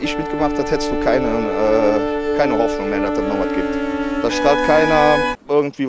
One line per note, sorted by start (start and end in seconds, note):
0.00 5.35 D4
0.00 3.22 D4
0.00 4.29 A4
0.00 4.29 F#5
3.22 4.29 C#4
4.29 5.35 B3
4.29 5.35 B4
4.29 5.35 G#5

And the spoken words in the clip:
ich mitgemacht habe, hättest du keine, äh, keine Hoffnung mehr, dass es noch was gibt. Da strahlt keiner irgendwie